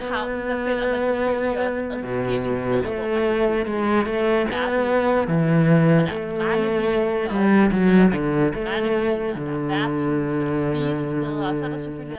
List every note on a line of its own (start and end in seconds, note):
0.00 2.02 B3
2.02 2.83 B2
2.84 3.65 A3
3.65 4.05 G#3
4.05 4.46 A3
4.51 5.27 B3
5.27 6.08 E3
6.09 7.30 A3
7.30 7.70 G3
7.71 8.12 F#3
8.12 8.52 D3
8.54 9.35 A3
9.35 12.16 D3